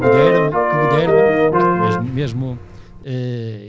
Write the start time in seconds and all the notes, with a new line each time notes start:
0.00 A3 C4 C5 F5
0.25 D#5
0.51 A#3 F4 A#4 D5
1.01 G3 A#3 D#5
1.25 D#3
1.51 F3 F4 C5
1.76 A4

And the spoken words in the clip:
o Guilherme, com o Guilherme pá, mesmo, mesmo eh,